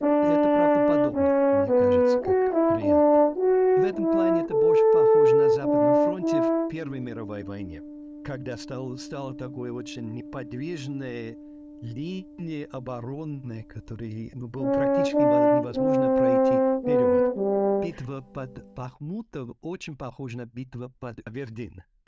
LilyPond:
\new Staff \with { instrumentName = "horn" } { \time 4/4 \tempo 4 = 107 d'2 cis'4 b4 | fis'8 e'8 d'4 fis'4 e'4 | a'2 d'4 e'4 | d'1~ |
d'1~ | d'1~ | d'2 cis'4 d'4 | c'2 b4 g4 | }